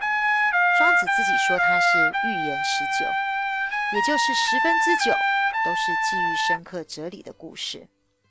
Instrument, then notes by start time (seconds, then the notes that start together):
trumpet
0.00 G#5
0.52 F5
1.06 G5
1.57 F5
2.12 G5
3.70 G#5
3.94 A#5
4.47 A5
4.99 G5
5.52 A5